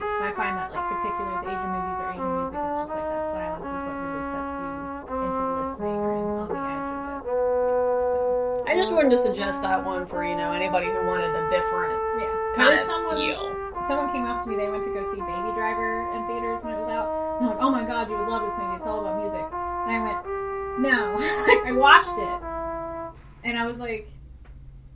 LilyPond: \new Staff \with { instrumentName = "trombone" } { \time 4/4 \tempo 4 = 83 gis'8 fis'8 f'4 fis'4 c'8 d'8 | dis'4 cis'2 c'4 | gis4 cis'4 b2 | a8 b8 cis'4 d'4 a'4~ |
a'2~ a'8 g'8 f'4 | g'4 f'2 dis'4~ | dis'4 f'4 dis'4 f'4 | g'4 gis'4 g'8 f'8 e'4 | }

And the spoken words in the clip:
But I find that like particularly with Asian movies or Asian music, it's just like that silence is what really sets you into listening or in, on the edge of it. So. I just wanted to suggest that one for you know anybody who wanted a different yeah kind of someone, feel someone came up to me. They went to go see Baby Driver in theaters when it was out. They're like, "Oh my god, you would love this movie. It's all about music." And I went, "No." I watched it, and I was like,